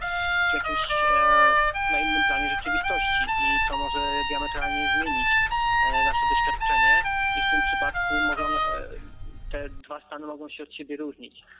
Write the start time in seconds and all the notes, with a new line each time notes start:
0.00 F5
0.64 D#5
0.89 D5
1.73 G5
2.64 F5
2.83 G5
3.27 A5
3.71 A#5
4.61 G5
5.05 A5
5.50 A#5
5.93 A5
6.12 A#5
6.60 A5
7.04 G5
7.93 F5
8.36 D#5